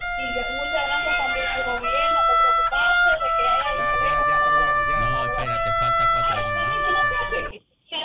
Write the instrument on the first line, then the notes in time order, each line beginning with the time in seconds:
oboe
0.00 F5
1.82 E5
2.70 F5
3.19 E5
3.64 D5
5.45 E5
6.35 D5